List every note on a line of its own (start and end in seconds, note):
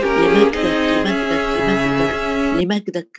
0.00 0.54 A#3
0.00 0.52 C#4
0.00 0.51 G4
0.00 0.26 A#4
0.26 0.52 G#4
0.51 1.06 C4
0.51 1.04 D#4
0.51 2.60 G#4
0.51 1.05 D#5
1.05 2.61 C#4
1.05 1.57 C#4
1.05 2.61 E5
1.57 2.09 C#3
2.11 2.61 C#4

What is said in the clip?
لمجدك لمجدك لمجدك لمجدك